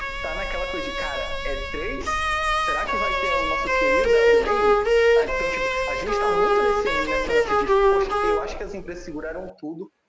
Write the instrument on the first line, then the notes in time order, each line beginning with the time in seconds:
viola
0.00 C#5
2.06 D#5
2.86 C#5
3.67 C5
4.04 A#4
4.45 G#4
4.85 A#4
5.27 C5
6.06 G#4
6.85 C#5
7.07 C5
7.29 A#4
7.47 G#4
7.66 G4
8.09 G#4